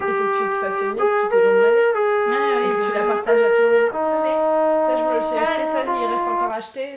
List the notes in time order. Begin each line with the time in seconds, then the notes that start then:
0.00 G4
0.98 G#4
1.30 A#4
1.94 G#4
3.25 A#4
3.92 D#4
5.86 F4